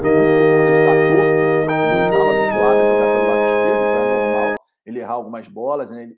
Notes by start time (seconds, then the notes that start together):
0.00 D#3 A#3 G4 D#5
1.66 D#4 A#4 G5
1.90 F3
2.10 G3 A#5
2.50 G#3 C5 G#5